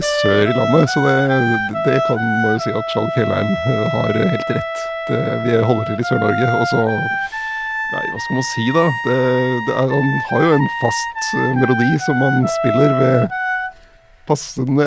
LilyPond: \new Staff \with { instrumentName = "clarinet" } { \time 4/4 \tempo 4 = 140 d''4 e''4 fis''4 g''4 | e''4 fis''4 e''2~ | e''1~ | e''2 f''2 |
g''4 a''2 ais''4~ | ais''2. a''4 | g''8 a''16 ais''4~ ais''16 a''4 g''4 | fis''4 e''2 fis''4 | }